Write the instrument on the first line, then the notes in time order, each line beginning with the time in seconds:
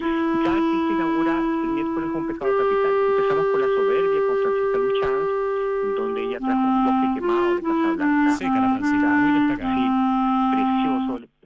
clarinet
0.00 E4
2.40 G4
6.39 C4
7.19 F4
7.61 E4
7.96 D4
8.39 C4
8.78 D4
9.59 C4